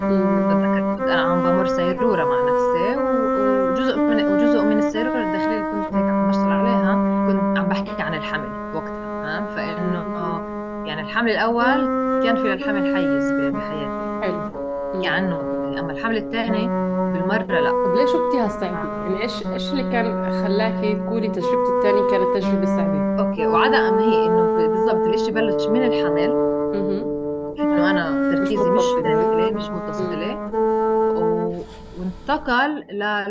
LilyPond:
\new Staff \with { instrumentName = "bassoon" } { \time 4/4 \tempo 4 = 61 g4 c'4 b4 c'4 | d'4 dis'4 g2 | gis2.~ gis8. c'16~ | c'8. cis'4 gis4 cis4~ cis16~ |
cis8. fis4 b4 gis4 fis16~ | fis4.~ fis16 b4 g4 a16~ | a4.~ a16 d2~ d16 | d'8 cis'8 b8 a8 gis4 a4 | }